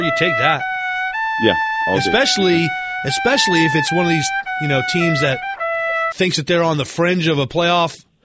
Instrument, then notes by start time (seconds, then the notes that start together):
trumpet
0.00 E5
0.59 F#5
1.13 A5
1.96 G5
2.24 F#5
3.08 G5
3.35 A5
3.87 G5
4.45 F#5
4.99 E5
5.31 F#5
5.42 G5
5.59 E5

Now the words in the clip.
you take that. Yeah, especially especially if it's one of these you know teams that thinks that they're on the fringe of a playoff